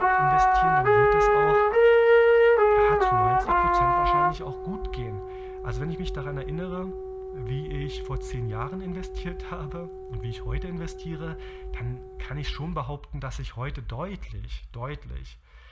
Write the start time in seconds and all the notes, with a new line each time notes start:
0.00 F#4
0.85 G#4
1.72 A#4
2.58 G#4
3.00 F#4
3.48 F4
4.32 F#4